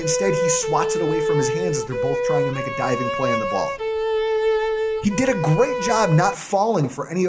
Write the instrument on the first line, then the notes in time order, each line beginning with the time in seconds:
violin
0.00 B4
0.61 A4
1.91 B4
2.53 C#5
3.78 A4
5.09 B4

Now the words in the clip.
instead he swats it away from his hands as they're both trying to make a diving play on the ball. He did a great job not falling for any.